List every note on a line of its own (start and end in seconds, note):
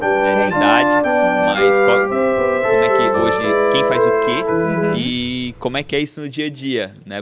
0.00 0.53 G3
0.00 0.51 D4
0.00 0.53 B4
0.00 0.50 G5
0.50 1.04 D4
0.50 1.03 F4
0.50 1.58 D5
0.50 1.02 A5
1.03 1.56 B3
1.03 1.56 D4
1.03 1.54 G5
1.54 2.10 G3
1.54 2.62 G4
1.54 2.07 B4
1.54 2.07 F5
2.07 2.37 C4
2.07 3.38 C5
2.07 3.13 E5
2.37 2.63 B3
2.63 2.88 A3
2.63 3.42 A4
2.88 3.14 G3
3.13 3.42 F#3
3.13 3.92 D5
3.40 3.94 G#3
3.40 5.00 E4
3.40 4.19 B4
3.93 4.47 A3
3.93 4.46 C5
4.20 4.72 A4
4.47 5.01 E3
4.47 4.99 B4
4.73 5.00 G#4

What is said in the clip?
né, de Tem. Uhum. idade, mas qual, co- como é que hoje quem faz o quê Uhum. e como é que é isso no dia a dia, né?